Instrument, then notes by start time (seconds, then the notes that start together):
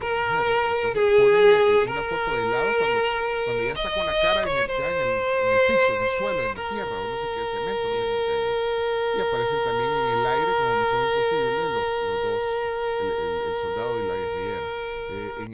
violin
0.01 A#4
0.94 G#4
1.87 A#4
3.75 D#5
4.45 C#5
4.67 C5
6.56 A#4